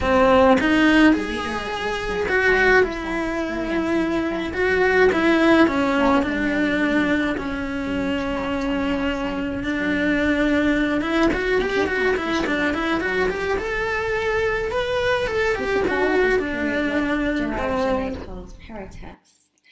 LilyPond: \new Staff \with { instrumentName = "cello" } { \time 4/4 \tempo 4 = 106 c'4 dis'4 gis'2 | fis'4 e'2. | fis'4 e'4 cis'4 d'4~ | d'4 cis'2.~ |
cis'4 d'2~ d'8 e'8 | fis'8 g'8 fis'8 e'8 d'8 e'8 fis'8 g'8 | a'2 b'4 a'8 g'8 | fis'4 d'2 c'4 | }